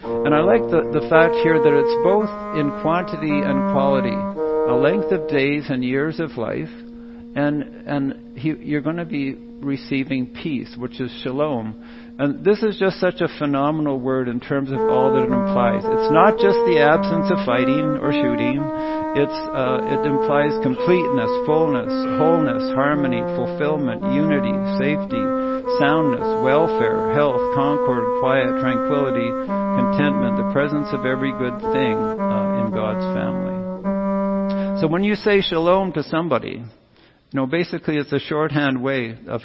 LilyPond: \new Staff \with { instrumentName = "bassoon" } { \time 4/4 \tempo 4 = 55 ais,4 ais4 gis4 g4 | dis4 ais2.~ | ais1~ | ais4. a8 g8 a8 ais8 g8 |
c'8 d'8 dis'4 a4 b4 | c'4 f4 g4 c'8 b8 | a4 b4 c'4 g4 | gis4 a8 g8 fis4 g4 | }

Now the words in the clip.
And I like the, the fact here that it's both in quantity and quality a length of days and years of life, and, and he, you're going to be receiving peace, which is shalom. And this is just such a phenomenal word in terms of all that it implies. It's not just the absence of fighting or shooting. Uh, it implies completeness, fullness, wholeness, harmony, fulfillment, unity, safety, soundness, welfare, health, concord, quiet, tranquility, contentment, the presence of every good thing uh, in God's family. So when you say shalom to somebody, you know, basically it's a shorthand way of